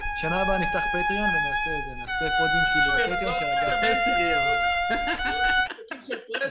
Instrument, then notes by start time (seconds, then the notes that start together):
violin
0.00 G#5
2.06 F#5
3.10 F5
5.18 F#5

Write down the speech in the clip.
שנה הבאה נפתח Patreon ונעשה איזה, נעשה פודים כאילו Patreon של ה Gaffer. Patreon.